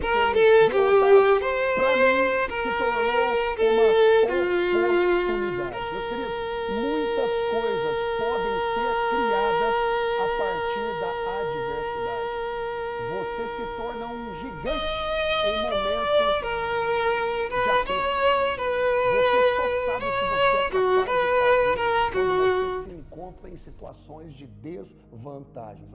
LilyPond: \new Staff \with { instrumentName = "violin" } { \time 4/4 \tempo 4 = 84 ais'8 a'8 g'4 c''4. ais'8~ | ais'4 a'4 f'2 | ais'1~ | ais'1~ |
ais'1~ | ais'8 dis''4. d''4 ais'4~ | ais'8 b'8 cis''4 b'2 | cis''4 fis'8 b'4 ais'8 fis'4 | }